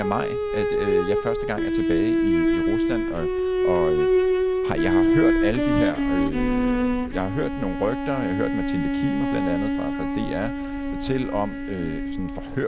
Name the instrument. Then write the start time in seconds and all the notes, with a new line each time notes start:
viola
0.00 G#4
1.57 E4
3.17 F#4
4.75 E4
5.55 D4
5.95 C#4
6.32 B3
7.11 C#4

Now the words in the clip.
af maj, at øh, jeg første gang er tilbage i, i Rusland, og, og øh, har, jeg har hørt alle de her, øh, jeg har hørt nogle rygter, jeg har hørt Mathilde Kimer blandt andet fra, fra DR, fortælle om øh, sådan forhør,